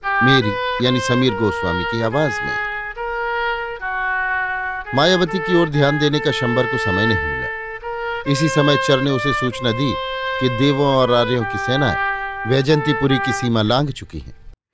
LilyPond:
\new Staff \with { instrumentName = "oboe" } { \time 4/4 \tempo 4 = 142 g'4 b'4 c''4 ais'4~ | ais'4 gis'2 ais'4~ | ais'4 fis'2~ fis'8 gis'8~ | gis'8 a'4 gis'4 a'4.~ |
a'2~ a'8 ais'4 c''8~ | c''4. d''4 c''4.~ | c''2 b'4 g'4~ | g'2 a'4 g'4 | }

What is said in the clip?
मेरी यानी समीर गोस्वामी की आवाज़ में। मायावती की ओर ध्यान देने का शंबर को समय नहीं मिला। इसी समय चर ने उसे सूचना दी कि देवों और आर्यों की सेनाएँ वैजंतीपुरी की सीमा लांघ चुकी हैं,